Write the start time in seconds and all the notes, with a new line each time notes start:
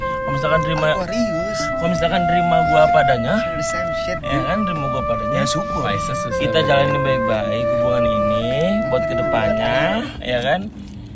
0.00 C5
1.06 E5
2.11 F5
3.14 E5
4.22 D5
6.30 C5
7.38 D5
8.41 E5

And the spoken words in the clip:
Kalau misalkan terima kalau misalkan terima gue apa adanya the same shit ya kan terima gue apa adanya ya syukur. Kita jalanin baik-baik hubungan ini buat ke depannya ya kan.